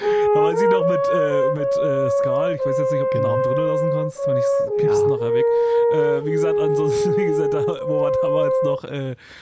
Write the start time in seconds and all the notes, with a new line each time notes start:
0.01 G#4
0.52 A#4
0.78 C#5
1.29 C5
1.57 C#5
2.58 C5
4.15 C#5
4.67 G#4
5.17 A#4
6.21 G#4
7.77 C5